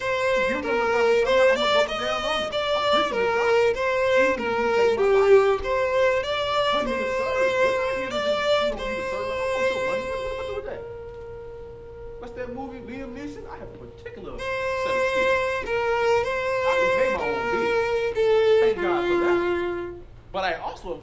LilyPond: \new Staff \with { instrumentName = "violin" } { \time 4/4 \tempo 4 = 96 c''4 ais'4 c''8 d''8 dis''4 | d''4 ais'4 c''4 ais'4 | g'4 c''4 d''4 c''4~ | c''4 d''4 c''2~ |
c''4 ais'2.~ | ais'2. c''4~ | c''4 ais'4 c''4. ais'8~ | ais'4 a'4 f'2 | }